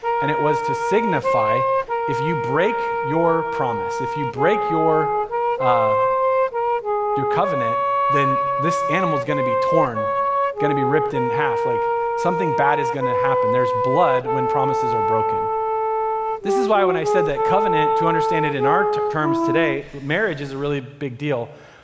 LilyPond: \new Staff \with { instrumentName = "saxophone" } { \time 4/4 \tempo 4 = 97 ais'2 c''4 ais'4~ | ais'2. gis'4~ | gis'8 ais'8 c''4. ais'8 gis'4 | cis''2. c''4 |
cis''4 gis'4 ais'2~ | ais'4 b'2 a'4~ | a'2~ a'8 g'8 fis'8 gis'8 | a'2 gis'4 e'4 | }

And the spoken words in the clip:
And it was to signify if you break your promise, if you break your, uh, your covenant, then this animal is going to be torn, going to be ripped in half. Like something bad is going to happen. There's blood when promises are broken. This is why, when I said that covenant, to understand it in our t- terms today, marriage is a really big deal.